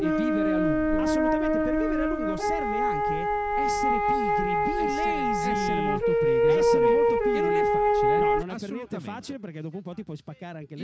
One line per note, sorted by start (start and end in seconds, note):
0.00 2.39 D#4
2.39 5.99 G#4
6.00 7.19 A#4
7.19 8.39 G#4